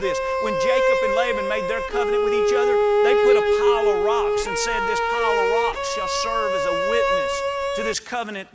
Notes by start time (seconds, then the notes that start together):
0.00 C5
1.90 G#4
4.45 A#4
5.74 C#5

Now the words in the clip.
this. When Jacob and Laban made their covenant with each other, they put a pile of rocks and said, This pile of rocks shall serve as a witness to this covenant